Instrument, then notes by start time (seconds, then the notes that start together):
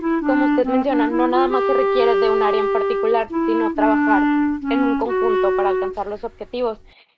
clarinet
0.00 E4
0.21 D4
0.62 C4
0.89 D4
1.09 E4
1.30 F4
1.49 G4
3.30 E4
3.73 D4
4.59 C#4
5.05 F#4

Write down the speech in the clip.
como usted menciona, no nada más se requiere de un área en particular, sino trabajar en un conjunto para alcanzar los objetivos.